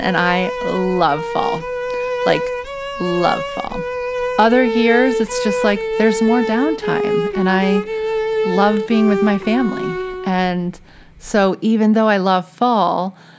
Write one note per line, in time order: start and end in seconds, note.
0.00 1.04 B4
1.08 1.60 A#4
1.60 2.64 B4
2.64 3.68 C#5
3.70 4.47 B4
4.47 5.26 A4
5.27 5.74 B4
5.74 6.78 A4
6.81 7.33 G#4
7.33 7.59 F#4
7.59 7.85 G#4
7.85 8.88 A4
8.88 9.41 G4
9.42 10.47 F#4